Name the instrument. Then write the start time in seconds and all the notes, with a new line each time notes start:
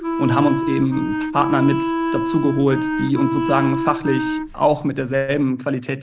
clarinet
0.00 E4
0.87 D#4
1.33 E4
2.65 D#4
3.12 E4
4.00 D#4